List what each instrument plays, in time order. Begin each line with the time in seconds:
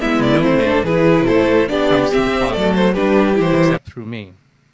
0.00 cello G#3, viola B3, violin E4 E5
0.21 violin D5
0.40 cello A3, viola C4, violin C5
0.64 viola D4, violin A4
0.83 cello E3, viola E4, violin G#4 B4
1.26 cello A3, violin A4 C5
1.68 cello B3, viola D4, violin G4 D5
2.11 viola C4, cello C4, violin E5
2.50 cello F#3, viola A3, violin A4 D5
2.75 violin C5
2.93 cello G3, viola D4, violin G4 B4
3.34 cello E3, viola E4
3.40 violin C5